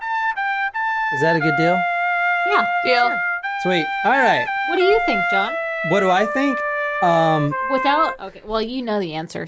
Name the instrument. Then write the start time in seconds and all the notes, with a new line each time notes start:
trumpet
0.00 A5
0.36 G5
0.73 A5
1.39 F5
3.42 G5
4.12 A5
4.46 G5
4.79 F5
5.46 E5
6.15 D5
7.50 C5